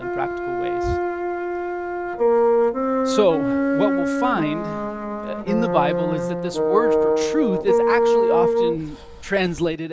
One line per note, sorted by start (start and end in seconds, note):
0.00 2.18 F4
2.18 2.72 A#3
2.72 3.27 C4
3.27 4.34 C#4
4.34 5.43 G#3
5.45 6.53 F3
6.53 7.62 D#3
7.66 8.75 A#3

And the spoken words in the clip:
and practical ways. So, what we'll find uh, in the Bible is that this word for truth is actually often translated